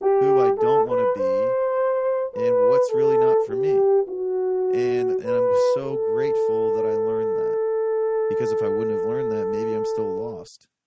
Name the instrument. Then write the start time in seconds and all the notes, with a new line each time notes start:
horn
0.01 G4
0.57 A4
0.87 B4
1.16 C5
2.33 B4
2.89 A4
3.48 G4
4.07 F#4
5.23 B4
5.82 A4